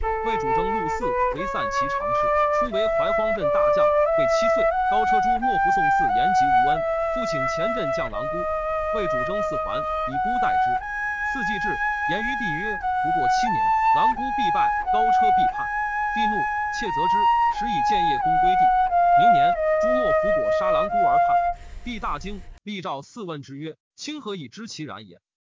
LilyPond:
\new Staff \with { instrumentName = "flute" } { \time 4/4 \tempo 4 = 89 a'4. b'8 cis''4 d''4 | e''4 d''4 e''4 fis''4 | g''4 fis''4 e''2 | dis''2. fis''4 |
gis''2. fis''4 | a''4 gis''4 fis''4 gis''4~ | gis''4 ais''4 gis''4 fis''4 | f''4 dis''2 f''4 | }